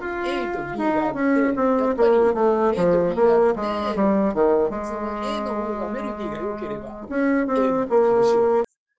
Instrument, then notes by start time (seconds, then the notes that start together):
bassoon
0.00 F4
0.78 D#4
1.13 C#4
1.56 C4
1.96 A#3
2.33 A3
2.76 F3
3.15 A#3
3.55 G#3
3.95 G3
4.33 D#3
4.70 G#3
7.09 C#4
7.46 C4
7.89 A#3